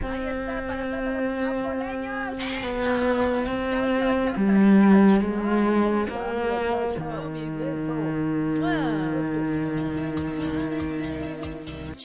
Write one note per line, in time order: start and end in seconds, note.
0.02 2.62 C4
2.62 3.46 B3
3.46 4.33 C4
4.36 5.20 G3
5.20 6.07 G#3
6.08 6.95 A#3
6.97 11.94 D#3